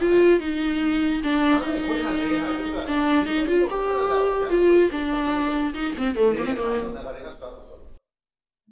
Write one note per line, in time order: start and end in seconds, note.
0.00 0.39 F4
0.39 1.22 D#4
1.23 1.61 D4
1.61 2.84 D#4
2.87 3.26 D4
3.26 3.46 D#4
3.47 3.68 F4
3.69 4.49 G4
4.49 4.90 F4
4.91 5.73 D4
5.73 5.94 D#4
5.97 6.15 C4
6.15 6.36 A3
6.37 6.45 A#3
6.45 6.55 C4
6.55 6.97 A#3